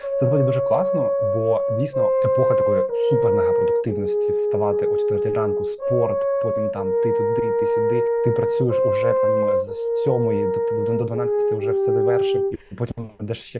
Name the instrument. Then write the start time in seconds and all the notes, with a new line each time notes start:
horn
0.00 C#5
1.92 C5
2.89 A#4
3.87 G#4
5.78 C#5
6.75 A#4
8.68 C5
9.67 A#4
11.12 G#4
11.58 G4